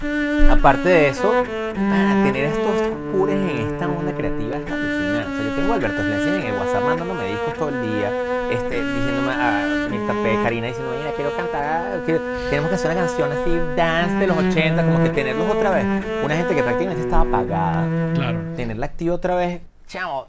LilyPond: \new Staff \with { instrumentName = "cello" } { \time 4/4 \tempo 4 = 103 d'4 cis'4 b8 a8 g4 | a4 d2. | d'4 cis'4 d'4 b4 | ais4 b2 cis'4 |
d'4 gis4 ais2 | b1 | g8 fis8 e4 a4 g8 a8 | b4 b,4 e2 | }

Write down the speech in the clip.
aparte de eso, para tener estos, estos pures en esta onda creativa es alucinante. O sea, yo tengo a Alberto Slesing en el WhatsApp mandándome discos todo el día, este, diciéndome a Mirta P, Karina diciéndome, mira, quiero cantar, que tenemos que hacer una canción así, dance de los 80, como que tenerlos otra vez. Una gente que prácticamente estaba apagada, Claro. tenerla activa otra vez, chao.